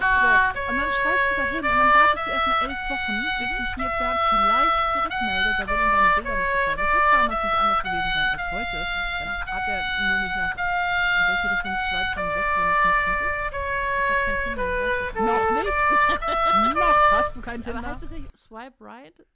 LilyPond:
\new Staff \with { instrumentName = "oboe" } { \time 4/4 \tempo 4 = 111 fis'4 cis''2 d''4 | e''4 fis''2 e''4~ | e''4. fis''4 d''4 cis''8~ | cis''8 d''4 e''4 fis''4 f''8~ |
f''4. fis''2 f''8~ | f''4. fis''4 d''4.~ | d''4 cis''2 b'4 | a'4 d''4 e''4 d''4 | }